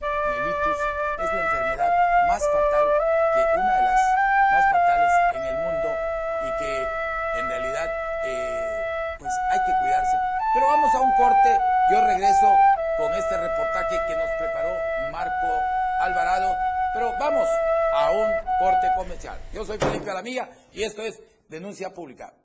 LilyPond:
\new Staff \with { instrumentName = "flute" } { \time 4/4 \tempo 4 = 101 d''2 e''4 f''4 | d''4 e''4 fis''4 g''4 | f''4 e''2.~ | e''2.~ e''8 fis''8~ |
fis''4. a''4 g''4 fis''8~ | fis''8 g''4 e''2~ e''8~ | e''4. fis''2~ fis''8~ | fis''4 e''2 fis''4 | }